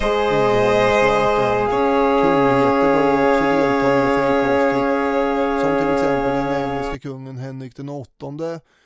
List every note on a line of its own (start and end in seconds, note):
0.00 1.69 G#3
0.00 6.95 G#4
0.00 1.68 C5
0.00 1.64 D#5
1.64 6.95 C#4
1.64 6.95 C#5
1.64 6.93 F5